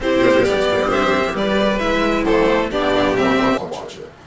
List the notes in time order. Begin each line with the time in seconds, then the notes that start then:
0.00 C4 E4 G4 C5
0.44 B3 G4 D5
0.87 C4 C5 E5
1.34 G3 B4 D5
1.78 G#3 E4 E5
2.25 A3 A4 C5
2.70 B3 D4 G4 D5
3.16 C4 E5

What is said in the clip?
because it's, it's very, very, very good. Um, I'll have to watch it.